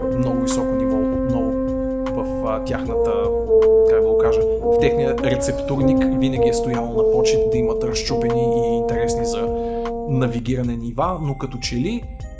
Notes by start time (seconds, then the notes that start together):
0.00 C4
2.87 A#3
3.45 A3
4.61 A#3
5.18 C#4
5.78 C4
6.35 A#3
6.92 A3
8.09 A#3